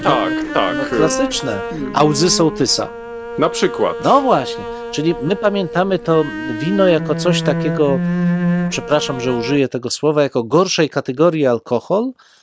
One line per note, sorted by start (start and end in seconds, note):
0.00 0.43 D#4
0.48 0.88 D4
0.88 1.31 C4
1.31 1.74 A#3
1.78 2.64 G#3
2.64 6.10 A#3
6.10 6.96 D#4
6.96 7.83 E3
7.86 8.71 F3
8.71 9.57 A#3